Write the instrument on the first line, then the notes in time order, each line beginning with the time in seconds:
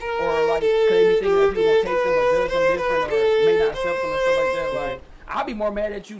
violin
0.00 A#4
0.61 A4
1.23 G4
1.55 A4
1.86 B4
2.48 C5
2.77 B4
3.10 A4
3.73 C5